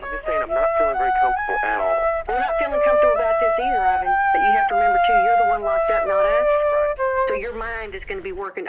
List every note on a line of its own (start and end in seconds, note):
0.00 0.22 C#5
0.23 0.45 D#5
0.48 0.93 E5
0.93 1.36 F#5
1.36 1.78 G#5
1.78 2.23 E5
2.27 2.47 F#5
2.47 2.69 E5
2.70 3.15 D5
3.15 3.59 E5
3.59 4.04 F#5
4.04 4.69 G5
4.69 5.58 F5
5.61 6.05 E5
6.05 6.95 D5
6.97 7.42 C5